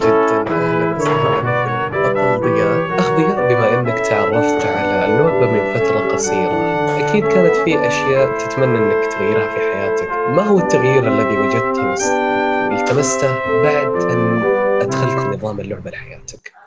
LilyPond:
<<
  \new Staff \with { instrumentName = "trumpet" } { \time 4/4 \tempo 4 = 125 a'4 b'4 cis''4 d''8 cis''8 | d''8 e''8 cis''2 d''4 | e''4 fis''2 e''4~ | e''4 fis''2 e''4 |
d''4 c''2.~ | c''2 d''4 e''4~ | e''8 f''8 g''4. f''8 e''4~ | e''4 d''2 c''4 | }
  \new Staff \with { instrumentName = "horn" } { \time 4/4 e'4 gis'4 ais'4 b'8 ais'8 | b'2 ais'4 b'4 | a'2 b'2 | a'1~ |
a'8 gis'8 a'2.~ | a'2 g'2~ | g'1 | a'2 g'2 | }
  \new Staff \with { instrumentName = "trombone" } { \time 4/4 cis'4 e'2 fis'4 | e'8 d'8 g'4 fis'2 | e'4 d'2. | cis'4 d'2 cis'8 b16 cis'16 |
d'4 e'2.~ | e'4 f'4 d'4 c'4~ | c'4 d'2 c'4~ | c'2 b4 e'4 | }
  \new Staff \with { instrumentName = "tuba" } { \time 4/4 a4 e4 d8 cis8 b,4 | g4 e4 fis4 b4 | cis'4 d'8 cis'8 b8 a8 g4 | a8 g8 fis8 e8 d4 a4 |
b4 a2.~ | a2 b4 c'4~ | c'4 b2 c'4 | a4 f4 g4 c4 | }
>>